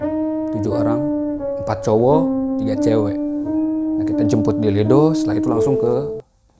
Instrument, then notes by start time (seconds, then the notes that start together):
tuba
0.00 D#4
0.70 D4
1.38 C#4
2.09 C4
2.75 D4
3.45 D#4
4.11 D4
4.84 D#4
5.52 A3